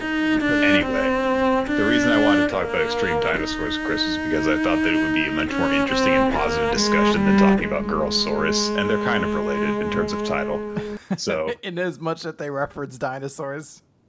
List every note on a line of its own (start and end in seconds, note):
0.00 0.40 D#4
0.40 0.81 D4
0.81 1.66 C4
1.66 2.50 D4
2.50 3.34 A#3
3.36 5.48 D#4
5.49 5.88 C#4
5.88 6.30 C4
6.35 6.75 A#3
6.75 7.15 G#3
7.15 7.57 G3
7.60 10.97 G#3